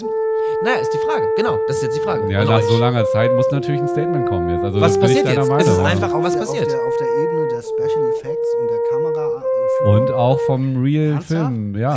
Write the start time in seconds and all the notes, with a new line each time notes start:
0.00 A4
2.35 A#4
2.97 C5
3.53 F4
4.71 G4
5.29 A4
5.89 F4
6.45 A#4
7.63 A4
8.24 A#4
9.41 C5
10.29 A#4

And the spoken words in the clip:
sein? naja, ist die Frage. Genau, das ist jetzt die Frage. Ja, nach euch. so langer Zeit muss natürlich ein Statement kommen jetzt. Also, Was da bin ich passiert jetzt? Meinung. Ist es Ja. einfach- auf was der, passiert? Auf der, auf der Ebene der Special Effects und der Kamera Und auch vom Ernsthaft? Real-Film, ja.